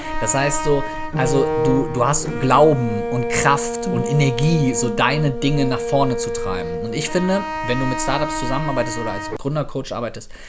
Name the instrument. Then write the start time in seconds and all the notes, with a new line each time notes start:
double bass
0.00 D#4
1.13 D#3
2.27 A#3
7.06 D#4